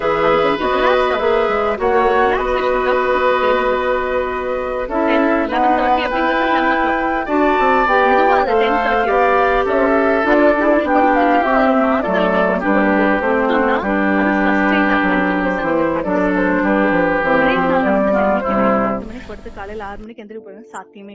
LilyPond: <<
  \new Staff \with { instrumentName = "flute" } { \time 4/4 \tempo 4 = 101 e''4 dis''4 e''4 fis''4 | dis''1~ | dis''16 e''4 fis''4 g''4.~ g''16~ | g''16 a''4 g''4 f''4.~ f''16~ |
f''16 e''4 d''4 g''8 f''8 e''8.~ | e''16 d''4 b'4 c''4 b'8.~ | b'2 c''4 d''8 c''8 | b'4 c''4 d''4 c''4 | }
  \new Staff \with { instrumentName = "oboe" } { \time 4/4 b'2. cis''4 | b'1~ | b'16 a'4 b'2~ b'8.~ | b'16 d''2 c''4 d''8.~ |
d''16 a'2 g'4.~ g'16~ | g'16 a'4 g'4. fis'8 g'8.~ | g'2. a'4 | g'2~ g'8 f'8 e'4 | }
  \new Staff \with { instrumentName = "clarinet" } { \time 4/4 gis'4 fis'4 gis'4 fis'4~ | fis'1~ | fis'16 e'4 b4 e'4.~ e'16~ | e'16 fis'4 g'4 a'4 g'8.~ |
g'4~ g'16 f'8 e'8 d'4 c'8.~ | c'16 a4 d'4 c'4 d'8.~ | d'2~ d'16 e'8. d'4~ | d'4 c'4. b8 g4 | }
  \new Staff \with { instrumentName = "bassoon" } { \time 4/4 e4 b4 ais8 gis8 ais4 | b1~ | b16 cis'4 dis'4 e'4.~ e'16~ | e'16 d'8 c'8 b4 a4 b8.~ |
b16 cis'4 d'4 b4 c'8.~ | c'16 fis4 g4 a4 g8.~ | g4~ g16 fis4 e8. fis4 | g8 f8 e8 f8 g4 c4 | }
>>